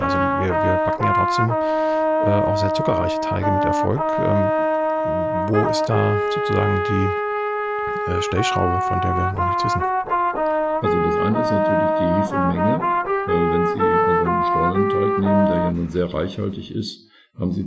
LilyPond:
\new Staff \with { instrumentName = "trombone" } { \time 4/4 \tempo 4 = 122 cis'4 dis'4 f'4 dis'4~ | dis'2. d'4 | dis'2.~ dis'16 gis'16 dis'8 | gis'1~ |
gis'4 fis'2 f'4 | fis'8 f'8 dis'4 gis'4 dis'4~ | dis'4 cis'8 dis'8 f'8 g'8 gis'4 | a'4 f'4 g'4 dis'4 | }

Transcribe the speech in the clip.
Also wir, wir backen ja trotzdem äh, auch sehr zuckerreiche Teige mit Erfolg. Ähm, wo ist da sozusagen die äh, Stellschraube, von der wir noch nichts wissen? Also das eine ist natürlich die Hefemenge. Äh, wenn Sie also einen Stollenteig nehmen, der ja nun sehr reichhaltig ist, haben Sie